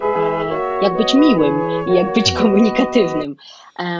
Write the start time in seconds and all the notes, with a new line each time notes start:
0.00 G#3 G#4 B4 E5
0.47 A#3 F#4 C#5
0.91 B3 D#5
1.15 B4
1.37 E3 G#4 C#5
1.84 A#3 F#4 C#5
2.31 B3 B4 D#5